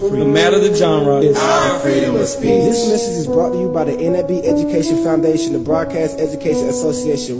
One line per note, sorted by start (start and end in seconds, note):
0.00 1.61 G#3
1.62 2.43 C#4
2.44 3.25 A#3
3.26 4.05 B3
4.05 4.45 C#4
4.47 4.83 D4
4.83 5.64 E4
5.68 6.49 C#4
6.49 7.28 B3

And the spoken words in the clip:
preach. No matter the genre, it's our freedom of speech. This message is brought to you by the NAB Education Foundation, the Broadcast Education Association,